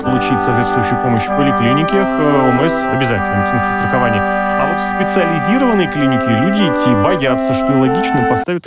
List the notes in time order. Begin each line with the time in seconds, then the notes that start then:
0.00 G2 B3 D4 G4
1.26 G3 G4 D5
1.87 C3 C4 E5
2.20 D3
2.54 E3
2.80 C3
3.13 G3 B3 D5
5.94 C4 E5
6.55 B3 D4 D5
7.21 C4 E5
7.82 A3 A4 F#5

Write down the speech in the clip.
получить соответствующую помощь в поликлиниках. Э, ОМС обязательно, медицинское страхование. А вот в специализированные клиники люди идти боятся, что и логично поставят